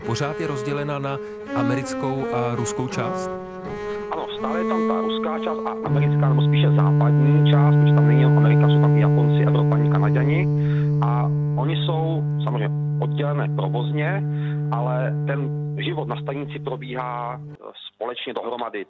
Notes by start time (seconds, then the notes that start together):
0.02 G#3
1.46 C#4
1.81 C4
2.19 A#3
2.54 G#3
2.93 F#3
3.67 G#3
4.38 A3
5.86 D3